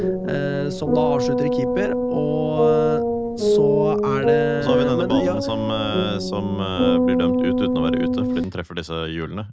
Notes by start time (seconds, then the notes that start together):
0.00 F#3
0.87 B3
2.55 A#3
3.38 G#3
4.22 A#3
4.66 B3
5.10 C#4
5.92 F#3
6.77 B3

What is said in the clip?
øh, som da avslutter i keeper, og så er det Og så har vi denne men, ballen ja, som, eh, som eh, blir dømt ut uten å være ute, fordi den treffer disse hjulene.